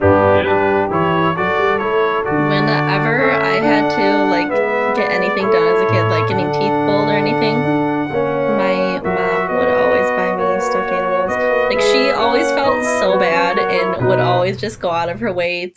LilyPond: <<
  \new Staff \with { instrumentName = "trumpet" } { \time 4/4 \tempo 4 = 133 g'4 b'4 cis''4 d''4 | cis''4 d''2 e''4 | fis''2 e''4 d''4 | cis''2 fis''2~ |
fis''1 | e''4 dis''2 cis''4~ | cis''4 dis''4 e''4 fis''4 | dis''4 cis''2 b'4 | }
  \new Staff \with { instrumentName = "horn" } { \time 4/4 d'4 g'2 a'4~ | a'1~ | a'2 b'2 | a'1~ |
a'2 cis''2 | ais'4 b'2 cis''8 b'8 | cis''4 b'2 cis''4 | b'2 ais'4 fis'4 | }
  \new Staff \with { instrumentName = "trombone" } { \time 4/4 b4 d'4 e'4 fis'4 | e'4 fis'2 cis'4 | d'2 b2 | e'2 d'2~ |
d'2 cis'2 | fis'1~ | fis'2 gis'4 cis'4 | dis'8 e'8 fis'8 cis'8 fis'8 e'8 dis'4 | }
  \new Staff \with { instrumentName = "tuba" } { \time 4/4 g,4 g4 e4 fis8 g8 | a4 d2 a4 | d'2 gis2 | a4 a,4 d2~ |
d4 d'4 ais2 | fis4 b2 ais4~ | ais4 b8 ais8 gis4 ais4 | b4 fis2 b,4 | }
>>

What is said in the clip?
yeah. Whenever I had to like get anything done as a kid, like getting teeth pulled or anything, my mom would always buy me stuffed animals. Like she always felt so bad and would always just go out of her way